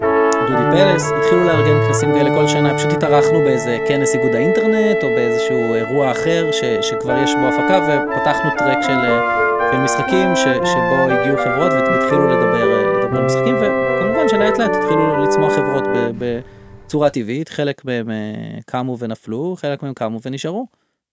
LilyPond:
<<
  \new Staff \with { instrumentName = "trumpet" } { \time 4/4 \tempo 4 = 119 a'4. b'8 cis''2 | fis''2 e''2~ | e''1~ | e''2 fis''2 |
a''4 f''2 g''4~ | g''4 a''4 g''8 f''8 e''4 | d''2 e''2~ | e''4 d''8 c''8 b'2 | }
  \new Staff \with { instrumentName = "horn" } { \time 4/4 e'4 fis'8 gis'8 a'2~ | a'1~ | a'1~ | a'1~ |
a'2 d''2 | c''2 d''4 c''4~ | c''4 b'4 c''2~ | c''8 b'8 a'4 g'2 | }
  \new Staff \with { instrumentName = "trombone" } { \time 4/4 cis'4 d'4 e'2 | d'2 cis'2~ | cis'1~ | cis'2 d'2 |
e'4 d'8 e'8 f'2 | e'4 f'4 g'2 | a'4 g'2. | a'4 d'2. | }
  \new Staff \with { instrumentName = "tuba" } { \time 4/4 a4 d4 a4 a,4 | d2 a2~ | a1~ | a2 d'2 |
cis'4 d'8 c'8 ais8 a8 ais4 | c'4 f4 b4 c'4 | f4 g4 c4 c'8 b8 | a8 g8 fis4 g2 | }
>>